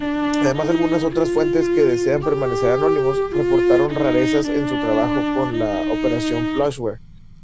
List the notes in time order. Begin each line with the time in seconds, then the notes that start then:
0.00 D4
0.54 D#4
1.11 F4
2.21 G4
3.32 F4
3.90 D#4
4.43 D4
5.53 D#4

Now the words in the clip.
además algunas otras fuentes que desean permanecer anónimos reportaron rarezas en su trabajo con la operación Plushware